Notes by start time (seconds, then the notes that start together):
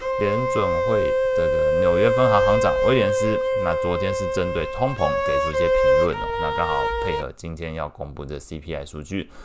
0.00 C5
4.97 C#5
5.53 C5
6.12 A#4